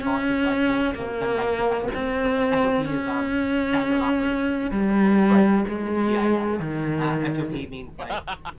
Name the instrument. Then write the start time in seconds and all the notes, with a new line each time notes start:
cello
0.00 C#4
0.94 A#3
1.94 C4
2.85 C#4
4.70 G3
5.68 G#3
6.59 D#3